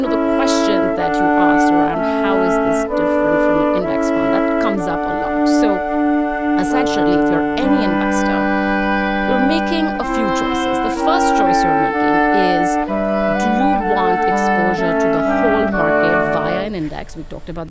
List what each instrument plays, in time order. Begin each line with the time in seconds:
0.00 bassoon C#4, clarinet E4, oboe A4, flute E5
0.95 bassoon D4, clarinet D4, flute F#5
1.91 bassoon A3, clarinet C#4, flute E5
2.87 bassoon B3, clarinet D4, flute D5
3.81 bassoon C#4, clarinet E4, flute E5
4.74 bassoon D4, clarinet D4, flute F#5
6.67 bassoon D3
7.61 bassoon G3, oboe B4, flute G5
10.00 bassoon C4, clarinet E4, oboe C5
10.48 flute F#5
10.95 bassoon C#4, oboe A#4, flute G5
11.45 oboe A4
11.90 bassoon D4, clarinet D4, flute F#5
12.86 bassoon G3, oboe B4, flute E5
13.34 flute F#5
13.58 flute G5
13.79 bassoon A3, oboe A4, flute F#5
14.29 bassoon G3
14.75 bassoon A3, clarinet C#4, flute E5
15.23 bassoon G2, oboe G4
15.71 bassoon D3, clarinet A3, oboe F#4, flute D5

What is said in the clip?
know, the question that you asked around how is this different from an index fund, that comes up a lot. So essentially, if you're any investor, you're making a few choices. The first choice you're making is do you want exposure to the whole market via an index? We talked about